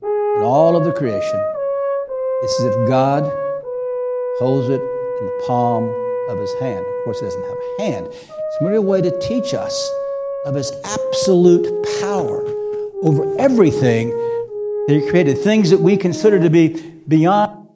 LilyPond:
\new Staff \with { instrumentName = "horn" } { \time 4/4 \tempo 4 = 116 gis'4 cis''4 dis''4 cis''4 | c''2 cis''4 b'4~ | b'1~ | b'1 |
dis''4 cis''2.~ | cis''4 c''4 gis'2~ | gis'4 g'4 gis'4 ais'4 | gis'2 g'4 dis'4 | }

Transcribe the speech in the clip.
and all of the creation, it's as if God holds it in the palm of his hand. Of course, he doesn't have a hand. It's merely a way to teach us of his absolute power over everything that he created, things that we consider to be beyond